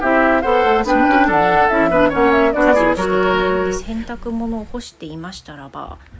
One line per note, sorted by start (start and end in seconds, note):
0.00 0.44 C4
0.00 0.43 E4
0.00 0.42 G4
0.00 0.41 E5
0.41 0.64 B3
0.41 0.85 A4
0.41 0.84 C5
0.41 0.83 F#5
0.64 0.84 A3
0.84 1.05 B3
0.84 1.69 D4
0.84 1.26 B4
0.84 1.28 G5
1.08 1.26 C#4
1.26 1.68 D4
1.26 1.89 A4
1.26 1.68 F#5
1.68 1.89 C#4
1.68 1.91 E4
1.68 2.10 E5
1.89 2.10 B3
1.89 2.10 D4
1.89 2.09 B4
2.09 2.54 A#3
2.09 2.52 C#4
2.09 2.51 C#5
2.09 2.31 F#5
2.31 2.52 E5
2.52 2.96 B3
2.52 2.73 D4
2.52 2.74 F#4
2.52 2.94 D5
2.74 2.96 E4
2.74 2.95 G#4
2.95 3.80 F#3
2.95 3.81 F#4
2.95 3.81 A#4
2.95 3.79 C#5